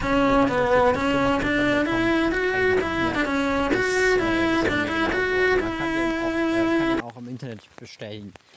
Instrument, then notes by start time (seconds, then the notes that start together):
cello
0.02 C#4
0.48 B3
0.94 C#4
1.42 D4
1.85 E4
2.31 F#4
2.80 E4
3.14 D4
3.25 C#4
3.74 F#4
4.19 E4
4.68 D4
4.87 E4
5.12 F#4
5.59 E4